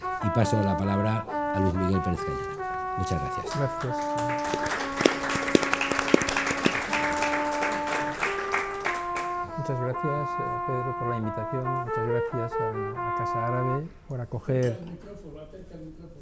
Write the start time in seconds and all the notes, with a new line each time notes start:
0.01 F#4
0.21 E4
0.41 D4
0.83 E4
1.30 D4
1.74 E4
1.93 F#4
2.16 G4
2.58 F#4
3.45 E4
3.87 D4
4.76 C#4
6.87 D4
8.21 G4
8.85 F4
9.48 E4
9.93 F4
11.22 E4
11.64 F4
11.86 A4
12.07 A#4
12.31 E4
12.51 A4
12.73 G4
12.95 F4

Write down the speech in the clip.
y paso la palabra a Luis Miguel Pérez Cañada. Muchas gracias. Gracias. Muchas gracias, eh, Pedro, por la invitación. Muchas gracias a, a Casa Árabe por acoger.